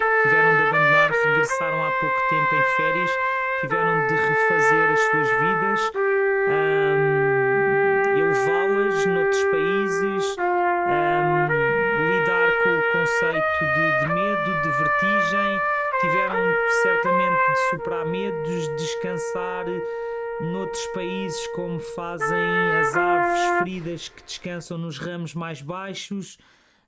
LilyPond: \new Staff \with { instrumentName = "trumpet" } { \time 4/4 \tempo 4 = 81 a'4 d''8 ais'8 c''2~ | c''4 a'2. | g'1~ | g'2 f'4. ais'8~ |
ais'2 dis''4 d''4~ | d''4. c''8 ais'4 c''4 | ais'1~ | ais'2 a'4 f'4 | }